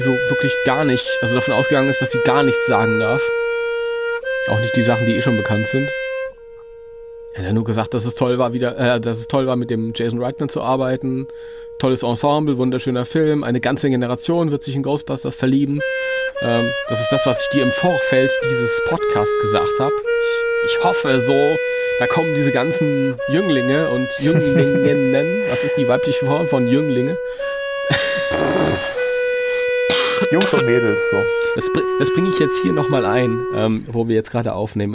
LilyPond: \new Staff \with { instrumentName = "clarinet" } { \time 4/4 \tempo 4 = 57 b'4 c''4 ais'2 | c''2 ais'2~ | ais'1~ | ais'2. c''8 cis''8 |
dis''8 cis''8 c''8 ais'8 gis'4 ais'4 | b'2 cis''4 b'4~ | b'2 cis''4. b'8~ | b'4 ais'4 fis'2 | }